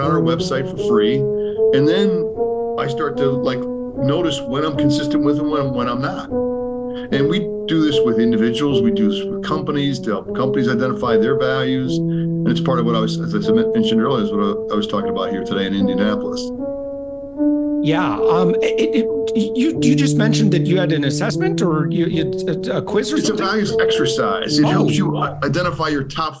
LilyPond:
\new Staff \with { instrumentName = "tuba" } { \time 4/4 \tempo 4 = 76 e8 fis8 gis4 a4 ais4 | b4 cis'4 d'4 cis'4 | b4 gis4 a4 g4 | fis4 gis4 a4 e4~ |
e4 a2 ais4 | b4 cis'4 d'4 a4~ | a4 d2 e4 | fis4 gis4 a4 d4 | }